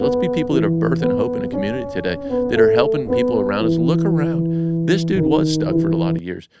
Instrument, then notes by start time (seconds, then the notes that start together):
tuba
0.00 B3
0.49 E3
1.00 B3
1.52 C#4
2.30 B3
2.53 A3
3.08 B3
3.59 E3
5.16 D#3
5.69 E3